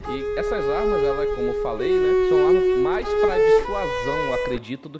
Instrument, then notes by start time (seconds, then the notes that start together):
viola
0.03 G#4
1.79 F#4
3.02 G#4
3.32 A4
3.64 B4